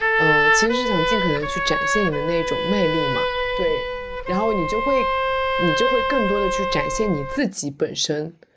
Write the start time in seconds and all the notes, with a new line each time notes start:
0.00 A4
0.69 B4
1.41 C#5
2.11 B4
4.25 C5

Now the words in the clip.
嗯，其实是想尽可能去展现你的那种魅力嘛。对。然后你就会，你就会更多的去展现你自己本身，